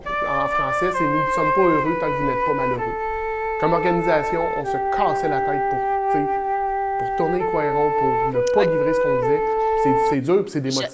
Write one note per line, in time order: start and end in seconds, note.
0.05 0.93 D5
0.93 1.84 C5
1.84 2.77 B4
2.77 4.62 A4
4.63 7.39 G4
7.39 8.31 A4
8.33 9.21 B4
9.21 10.14 A4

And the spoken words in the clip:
En français, c'est Nous ne sommes pas heureux tant que vous n'êtes pas malheureux. Comme organisation, on se cassait la tête pour, pour tourner les pour ne pas livrer ce qu'on disait. C'est dur c'est démotivant.